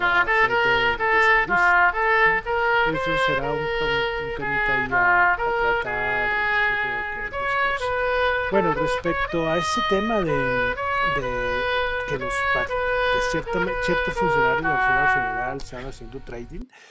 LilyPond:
\new Staff \with { instrumentName = "oboe" } { \time 4/4 \tempo 4 = 123 f'8 a'8 ais'4 a'4 f'4 | a'4 ais'4 c''4 ais'4~ | ais'4 gis'4 f'4 ais'4 | gis'2. cis''4 |
b'4. a'8 b'8 cis''8 dis''4~ | dis''4 b'4 cis''4 b'4~ | b'4 cis''4 b'4. ais'8 | b'4 ais'4 fis'2 | }